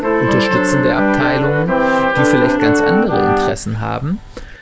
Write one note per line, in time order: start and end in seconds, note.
0.00 0.23 A3
0.00 0.49 E4
0.00 0.96 A4
0.00 0.94 C5
0.26 0.49 G3
0.49 0.96 F#3
0.49 1.65 D4
0.94 1.20 G3
0.94 1.41 G4
0.94 1.18 B4
1.18 1.65 D3
1.18 1.42 A4
1.41 1.64 F#4
1.41 1.67 B4
1.65 2.12 E3
1.65 2.12 C4
1.65 2.59 G4
1.65 2.12 C5
2.12 2.38 D3
2.12 2.83 D4
2.12 2.57 B4
2.38 2.61 C3
2.57 3.08 D3
2.57 3.06 F#4
2.57 3.04 A4
2.84 3.07 C4
3.07 3.55 G2
3.07 3.54 B3
3.07 3.54 D4
3.07 3.56 G4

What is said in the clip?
unterstützende Abteilungen, die vielleicht ganz andere Interessen haben.